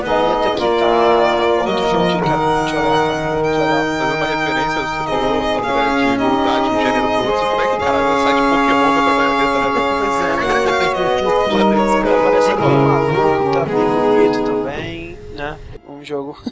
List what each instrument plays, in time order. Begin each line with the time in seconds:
0.00 double bass B3, saxophone D#4 G#4, violin D#5
0.55 double bass A#3, saxophone F4 A#4, violin D5
1.66 double bass F#3, saxophone A#3, violin D#5
1.94 double bass F3
2.20 double bass D#3, saxophone D#4, violin F#5
3.43 violin G5
5.06 double bass C4, saxophone G#4, violin D#5
5.63 saxophone C#4, double bass C#4, violin F5
6.16 saxophone D#4 G4, violin D#5
6.70 double bass C4, saxophone G#4
7.22 double bass G#3, saxophone G#4 C5
7.78 double bass C#4, saxophone C#5, violin F5
10.40 double bass A#3, saxophone F#4, violin F#5
10.66 violin F5
10.92 double bass B3, violin D#5
11.21 saxophone G#4 B4
11.46 double bass G3, saxophone D#4 A#4
11.76 violin C#5
12.03 double bass G#3, saxophone G#4, violin B4
12.56 double bass C#3, saxophone E4, violin A#4
13.10 double bass D#3, saxophone D#4 G4
13.40 saxophone C#4
13.66 double bass G#3, saxophone B3 D#4, violin G#4